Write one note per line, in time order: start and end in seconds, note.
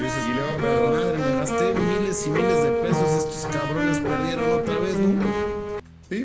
0.00 0.58 D#4
0.59 1.17 A#3
1.17 1.46 C4
1.47 1.76 A#3
1.78 2.35 G#3
2.37 2.90 A#3
2.90 3.48 D#3
3.49 3.76 D#4
3.76 4.05 D4
4.08 4.36 C4
4.36 4.65 A#3
4.65 4.93 G#3
4.93 5.22 G3
5.23 5.80 G#3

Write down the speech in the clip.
y luego, pero... Madre, me gasté miles y miles de pesos y estos cabrones perdieron otra vez, ¿no? Sí,